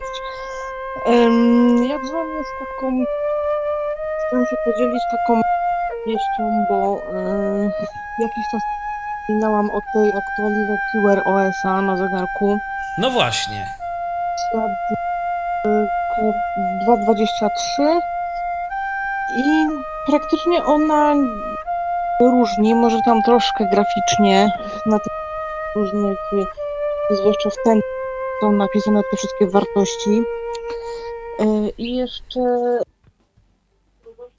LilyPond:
\new Staff \with { instrumentName = "flute" } { \time 4/4 \tempo 4 = 61 c''2. d''4 | dis''4 f''4 ais'16 g''16 f''8 dis''4 | gis''2 g''2~ | g''2 f''2~ |
f''2. g''4 | dis''2 f''4 g''4 | f''4 dis''2 d''4 | c''2 ais'2 | }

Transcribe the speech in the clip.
Um, ja dzwonię z taką. Chciałam się podzielić taką wieścią, bo y, jakiś czas wspominałam o tej aktualizacji Wear OS-a na zegarku. No właśnie. Świat 2.23 i praktycznie ona różni, może tam troszkę graficznie na tych różnych, zwłaszcza w ten są napisane te wszystkie wartości. Y, I jeszcze